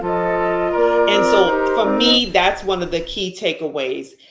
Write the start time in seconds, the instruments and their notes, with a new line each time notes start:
0.00 bassoon F3, clarinet F4, oboe A4, flute D#5
0.71 bassoon A#3, oboe A#4, flute D5
1.11 bassoon C4
1.45 bassoon D#4, clarinet G4, flute C5
1.80 bassoon C4, clarinet D#4, flute D5
2.02 flute D#5